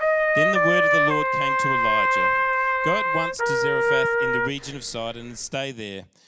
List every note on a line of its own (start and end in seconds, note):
0.00 0.54 D#5
0.54 1.10 D5
1.10 3.36 C5
3.39 4.52 A#4